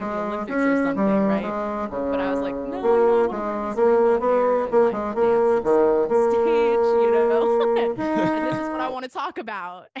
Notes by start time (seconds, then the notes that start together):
0.00 G#3
0.48 C#4
0.95 G3
1.41 G#3
1.90 C#3
2.81 A#3
3.30 G#3
3.75 A#3
4.19 B3
4.71 A#3
4.91 G#3
5.14 A#3
5.63 D#3
6.08 A#3
7.97 D#4